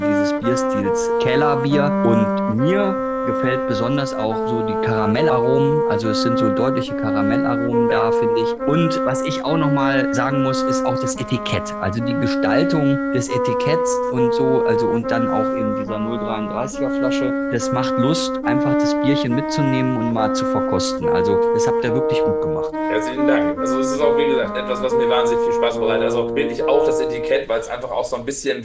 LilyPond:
\new Staff \with { instrumentName = "bassoon" } { \time 4/4 \tempo 4 = 70 d'8 c'8 ais4 g4 c'4~ | c'4 a4 ais4 c'4 | cis'4 ais4 c'4 cis'4 | c'4 gis4 cis'4. b8~ |
b8 ais4 c'4 gis4 cis'8~ | cis'8 c'4 d'4 dis'4 c'8~ | c'8 ais4 dis4 dis'8 d'8 c'8 | ais8 gis8 ais4 ais,4 dis4 | }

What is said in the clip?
dieses Bierstils Kellerbier und mir gefällt besonders auch so die Karamellaromen. Also es sind so deutliche Karamellaromen da, finde ich. Und was ich auch nochmal sagen muss, ist auch das Etikett. Also die Gestaltung des Etiketts und so, also und dann auch in dieser 0,33er Flasche. Das macht Lust, einfach das Bierchen mitzunehmen und mal zu verkosten. Also das habt ihr wirklich gut gemacht. Herzlichen Dank. Also es ist auch, wie gesagt, etwas, was mir wahnsinnig viel Spaß bereitet. Also wirklich auch das Etikett, weil es einfach auch so ein bisschen